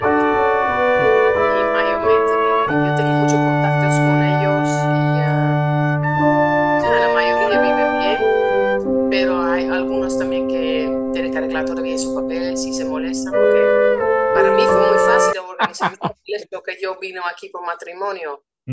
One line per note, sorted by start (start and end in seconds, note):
0.00 0.34 D4
0.00 1.35 F#4
0.00 0.67 A4
0.00 2.00 D5
0.34 0.67 C#4
0.67 1.00 B3
0.67 2.01 B4
1.01 1.34 A3
1.34 2.00 G#3
1.34 2.68 E4
2.01 2.67 A3
2.01 6.18 A4
2.01 2.68 C#5
2.67 6.16 D3
2.67 6.18 D4
2.67 6.01 F#5
6.02 6.82 A5
6.16 6.83 D4
6.16 7.51 F4
6.16 8.18 D5
6.82 7.52 A#3
6.82 7.15 A#5
7.15 7.49 A5
7.49 8.18 B3
7.49 8.16 D4
7.49 8.81 G5
8.16 8.50 A3
8.16 13.32 G4
8.16 8.85 B4
8.50 8.83 G3
8.81 13.33 C4
8.81 13.30 C5
8.81 14.64 E5
13.30 13.99 G#3
13.30 13.98 B4
13.30 13.96 D5
13.98 14.33 A3
13.98 15.32 A4
13.98 15.32 C5
14.34 14.67 G3
14.67 15.33 F#3
14.67 15.33 D5